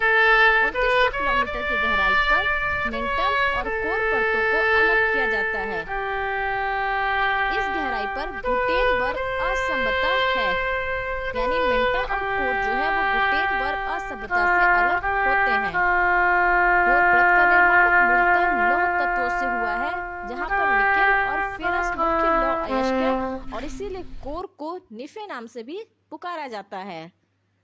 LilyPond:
\new Staff \with { instrumentName = "oboe" } { \time 4/4 \tempo 4 = 82 a'4 b'8 cis''8 d''2 | cis''4 a'2. | g'2.~ g'8 b'8~ | b'8 c''2. b'8~ |
b'8 g'2. f'8~ | f'8 g'4 f'2~ f'8~ | f'1 | g'4. f'8 e'4 c'4 | }